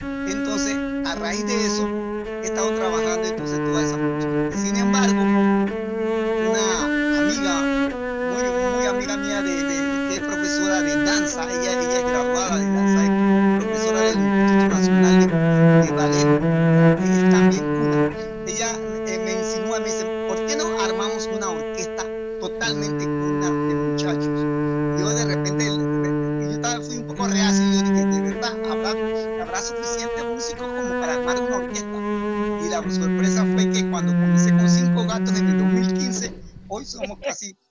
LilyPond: \new Staff \with { instrumentName = "cello" } { \time 4/4 \tempo 4 = 53 cis'4 gis4 a4 d4 | g4 a4 d'8 cis'8 b4 | cis'4 d'4 b4 g4 | a8 g8 fis8 e8 d8 e8 fis8 d8 |
a1 | d1 | g4 a4 ais4 b4 | gis4 fis4 f4 fis4 | }